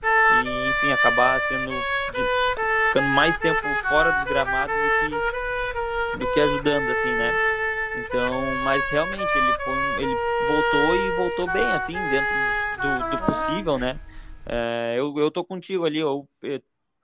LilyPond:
\new Staff \with { instrumentName = "oboe" } { \time 4/4 \tempo 4 = 141 a'4 d''2. | cis''4 b'4 a'4 gis'4 | a'8 gis'8 fis'4 b'8 g'8 a'4 | ais'8 b'4 ais'4 b'4 a'8~ |
a'2. b'8 cis''8~ | cis''4. d''4 cis''4 ais'8~ | ais'2. fis'4 | gis'2 fis'8 e'8 dis'4 | }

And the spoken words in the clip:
e, enfim, acabar sendo de, ficando mais tempo fora dos gramados do que do que ajudando, assim, né? Então, mas realmente ele foi um, ele voltou e voltou bem, assim, dentro do, do, do é. possível, né? É, eu, eu tô contigo ali, eu, eu,